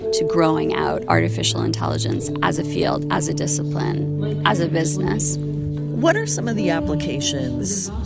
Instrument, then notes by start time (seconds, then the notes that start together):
tuba
0.00 A3
1.09 A2
2.20 D3
6.55 D4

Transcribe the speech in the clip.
to growing out artificial intelligence as a field, as a discipline, as a business. What are some of the applications